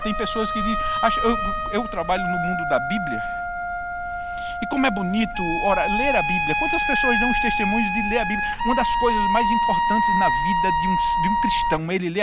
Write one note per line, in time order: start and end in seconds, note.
0.00 2.14 D#5
2.15 5.34 F5
5.34 8.55 G#5
8.58 11.78 A#5